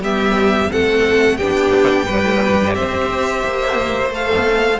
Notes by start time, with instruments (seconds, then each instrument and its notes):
0.00 cello G3, viola B3, violin G4 E5
0.69 cello A3, viola C4, violin A4 F#5
1.37 cello B3, viola D4, violin G4 G5
2.05 cello G3, viola G4, violin B4
2.74 cello C4, violin C5 E5
3.43 cello A#3
4.09 cello A3, viola A4, violin F5